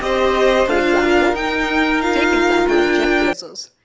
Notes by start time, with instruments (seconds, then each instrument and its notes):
0.00 cello C4, viola G4, violin C5 D#5
0.66 cello D4, viola F4, violin F5
1.03 violin A#4
1.33 cello D#4, viola D#4, violin G5
2.01 viola F4, violin F5
2.68 cello D4, violin G5